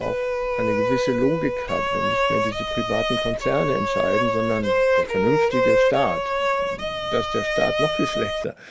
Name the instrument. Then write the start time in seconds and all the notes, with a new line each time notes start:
violin
0.00 B4
1.68 C#5
2.52 D#5
3.40 C#5
4.62 C5
5.09 A#4
5.50 C5
5.94 C#5
6.78 D#5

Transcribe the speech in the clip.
auch eine gewisse Logik hat, wenn nicht mehr diese privaten Konzerne entscheiden, sondern der vernünftige Staat. Dass der Staat noch viel schlechter